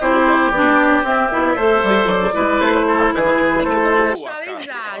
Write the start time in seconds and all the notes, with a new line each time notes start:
0.00 C4 E4 G4 C5
0.50 B3 D4 D5
1.03 C4 E5
1.31 B3 E4
1.55 A3 A4 C5
1.83 G3
2.05 F#3 D5
2.32 G#3 E4 B4
2.60 A3 C5
2.87 A4
3.14 E3 G#4 B4
3.63 A3 A4 C5